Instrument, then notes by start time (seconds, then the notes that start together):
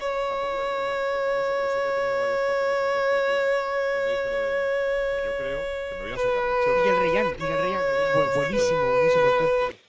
violin
0.00 C#5
6.16 B4
7.40 C#5
8.52 B4